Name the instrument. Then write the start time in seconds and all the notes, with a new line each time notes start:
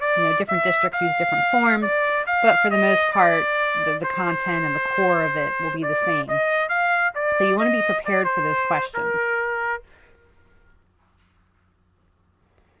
trumpet
0.00 D5
0.47 E5
0.92 F5
1.81 D5
2.26 F5
2.70 D#5
3.12 D5
4.03 C5
5.82 D5
6.27 D#5
6.68 F5
7.14 D5
7.58 D#5
8.04 D5
8.24 C5
8.94 A#4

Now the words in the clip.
you know, different districts use different forms, but for the most part, the, the content and the core of it will be the same. So you want to be prepared for those questions.